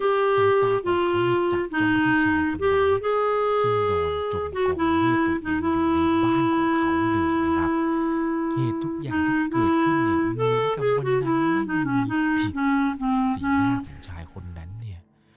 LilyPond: \new Staff \with { instrumentName = "clarinet" } { \time 4/4 \tempo 4 = 139 g'2 f'2 | dis'2 g'4 gis'4~ | gis'2~ gis'8 fis'8 e'4~ | e'8 dis'8 e'2.~ |
e'1~ | e'4 dis'4 e'2 | a'4 gis'8 fis'8 e'4 dis'8 cis'8 | dis'4 cis'4 c'4 cis'4 | }